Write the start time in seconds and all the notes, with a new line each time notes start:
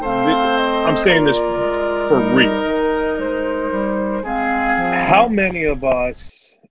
0.00 A3 C4 C5 F5
0.57 D#5
1.06 A#3 F4 A#4 D5
1.59 G#3
2.11 G3 D#4 D#5
2.64 D#3
3.17 G#3 C5
3.71 G3
4.22 G#3 C4 G#4 F5
4.76 F3